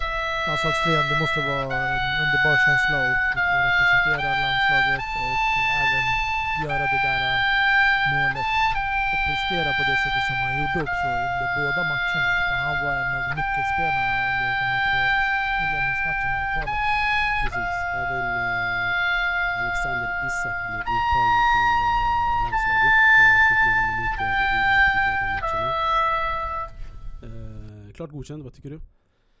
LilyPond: \new Staff \with { instrumentName = "oboe" } { \time 4/4 \tempo 4 = 72 e''2 fis''2 | f''4 g''4 a''2 | g''2 a''8 g''4.~ | g''4 f''2. |
g''1 | gis''4 f''2.~ | f''4 ais''2 a''4~ | a''4 g''4. e''4. | }